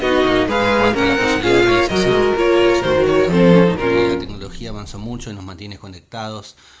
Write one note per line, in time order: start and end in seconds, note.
0.00 0.24 B3
0.00 0.48 D#4
0.00 0.48 F#4
0.00 0.47 D#5
0.25 0.47 A#3
0.47 0.94 G#3
0.47 0.94 G#4
0.47 0.93 B4
0.47 0.95 F5
0.93 1.17 A#3
0.93 1.17 C#4
0.93 1.40 A#4
0.93 1.42 F#5
1.17 1.41 C4
1.17 1.41 D#4
1.41 1.65 C#4
1.41 1.88 F4
1.41 1.66 G#4
1.41 1.88 F5
1.66 1.89 A#3
1.66 1.89 C#5
1.88 2.08 F#3
1.88 2.36 F#4
1.88 3.29 A#4
1.88 2.34 D#5
2.08 2.32 G#3
2.36 2.83 A#3
2.36 2.83 F4
2.36 2.82 C#5
2.82 3.27 D#3
2.82 3.30 F#4
2.82 3.05 C5
3.06 3.30 C#5
3.27 3.74 F3
3.27 3.53 C4
3.27 3.76 A4
3.27 3.76 C5
3.53 3.64 C#4
3.66 3.78 D#4
3.74 4.21 A#2
3.74 4.26 C#4
3.74 4.26 F4
3.74 4.23 A#4